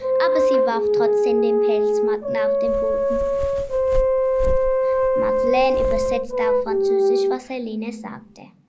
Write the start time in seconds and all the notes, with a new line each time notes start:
0.00 C5
0.71 G#4
2.21 C#5
3.69 C5
6.29 B4
6.65 G4